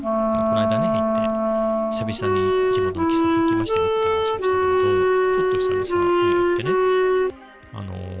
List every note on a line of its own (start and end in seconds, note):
0.00 2.19 A3
2.19 2.92 F#4
2.95 3.66 E4
3.66 4.39 A4
4.39 5.85 F#4
5.87 6.60 F4
6.62 7.30 F#4